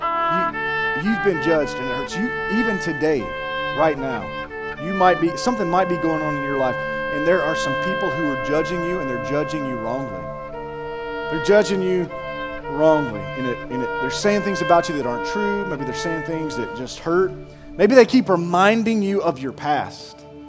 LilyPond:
\new Staff \with { instrumentName = "oboe" } { \time 4/4 \tempo 4 = 114 e'4 a'4 g'8 a'8 b'4 | a'2 c''4. ais'8 | c''8 a'8 d''4 c''2~ | c''1~ |
c''1 | ais'2. c''4 | ais'4 c''4 ais'4 c''4~ | c''8 ais'4. a'4 ais'4 | }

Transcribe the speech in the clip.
you, you've been judged and it hurts. You, even today, right now, you might be, something might be going on in your life. And there are some people who are judging you and they're judging you wrongly. They're judging you wrongly. And, it, and it, they're saying things about you that aren't true. Maybe they're saying things that just hurt. Maybe they keep reminding you of your past.